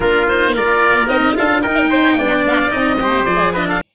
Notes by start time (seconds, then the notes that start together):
0.00 A#3 D4 F4 A#4
0.28 D#4 C5
0.54 F4 A#4 D5
1.06 C4 D#4 D#5
1.34 D4 F4 A4 F5
1.62 D#4 A#4 G5
1.89 C5
2.18 B3 D4 D5
2.48 F5
2.70 C4 D#4 D#5
3.00 G4 C5
3.25 F3 G#4 D5
3.52 D4 B4 D#5
3.68 A4 F5